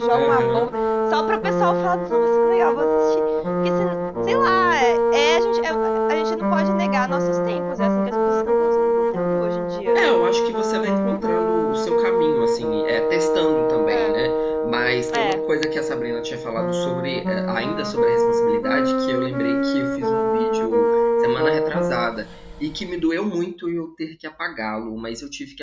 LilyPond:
\new Staff \with { instrumentName = "bassoon" } { \time 4/4 \tempo 4 = 87 ais4 a4 f4 ais4 | dis4 f4 ais,4 ais4~ | ais16 a4 g4 f4 g8 a16~ | a16 ais4 f4 ais4 a8 g16~ |
g16 a4 ais4 dis4.~ dis16~ | dis1 | f4 fis8 gis8 ais4 c'4 | cis'4 a4 ais4 dis8 f8 | }